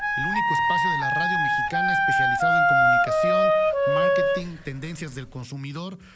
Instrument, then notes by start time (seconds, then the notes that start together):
clarinet
0.00 G#5
0.34 A#5
1.01 G#5
1.71 G5
2.39 F5
3.06 D#5
3.72 C#5